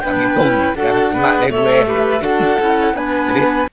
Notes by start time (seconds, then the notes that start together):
0.00 B3 D4 B4 G5
0.37 C#4 E4
0.75 D4 F#4 A4 F#5
1.12 G#4 B4
1.50 A3 A4 C#5 E5
1.86 G4 B4
2.20 D4 F#4 A4 F#5
2.60 C#4 E4
2.93 B3 D4 B4 G#5